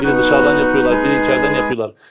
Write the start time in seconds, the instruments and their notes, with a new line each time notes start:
0.00 bassoon B2, clarinet D#4, oboe F#4, flute B4
0.88 bassoon G#3, oboe G#4